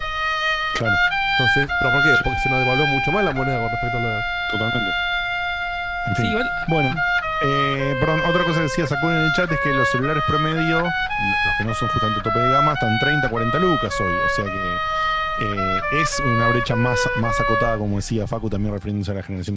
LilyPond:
\new Staff \with { instrumentName = "oboe" } { \time 4/4 \tempo 4 = 108 dis''4. f''8 g''4 f''4 | g''2 f''2~ | f''1 | g''8 f''8 dis''4 c''2 |
f''4 cis''4 dis''4 f''8 fis''8 | gis''4 dis''4 e''4 fis''4 | dis''4 cis''4 dis''2 | e''8 d''8 cis''4 b'4 cis''4 | }